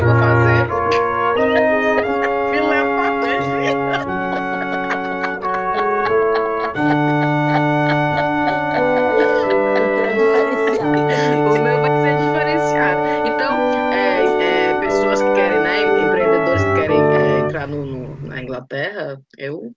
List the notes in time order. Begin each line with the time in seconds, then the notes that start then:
0.00 A#2 C#4 F4 A#4
0.68 A#3 F4 A#4 C#5
1.35 C4 D#4 D#5
1.70 G#4
2.03 C#4 F5
3.38 C#3
4.05 F#3 A4 F#5
5.41 F#4 C#5
5.72 G#3
6.06 A3 E4
6.74 D3 D4 F#5
8.11 D4
8.43 C#4
8.76 B3 B4
9.10 A3
9.42 G3 E5
10.12 A3 C#4 A4
10.80 D3 D4 F#5
12.16 D4
12.82 C#4
13.48 B3 B4 G5
14.14 A3 F#4 F#5
14.84 G3 B4 E5
15.19 F#5
15.36 G5
15.49 A3 A4 F#5
15.85 G3
16.19 A3 C#4 E5
16.52 G2 G4
16.85 D3 A3 F#4 D5